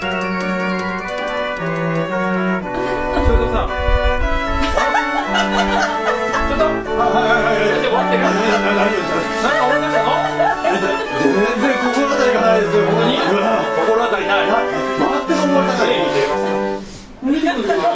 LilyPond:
<<
  \new Staff \with { instrumentName = "violin" } { \time 4/4 \tempo 4 = 114 cis''2 d''4 cis''4~ | cis''4 b'2 d''4 | e''4 fis''4 e''8 fis''16 g''16 e''4~ | e''4 d''2. |
e''2 fis''2 | a''4 gis''4 fis''4 e''8 d''8 | cis''8 d''8 cis''2 d''4 | e''4 d''4 c''4 b'4 | }
  \new Staff \with { instrumentName = "trumpet" } { \time 4/4 ais'2 b'2 | ais'4 fis'2 b'4~ | b'8 a'4. b'4 a'4~ | a'8 g'8 fis'2 a'4 |
b'4 a'2.~ | a'4 d''8 cis''8 d''8 cis''8 b'8 a'8 | gis'4 a'2 g'4~ | g'4 a'4 g'8 fis'8 g'4 | }
  \new Staff \with { instrumentName = "trombone" } { \time 4/4 fis'2. g'4 | fis'8 e'8 d'2 fis'4 | e'4 d'8 cis'8 d'4. b8 | cis'4 a2 d'4~ |
d'4 cis'4 d'4. e'8 | fis'8 e'8 d'8 e'8 fis'4 b4 | e'2. d'4 | c'4. a8 d'2 | }
  \new Staff \with { instrumentName = "cello" } { \time 4/4 fis2 b4 e4 | fis4 b,2 b4 | cis'4 d'4 g4 a4 | a,4 d2 fis4 |
g4 a4 d2 | d'8 cis'8 b4. a8 gis8 fis8 | e4 a2 b4 | c'4 fis4 d4 g4 | }
>>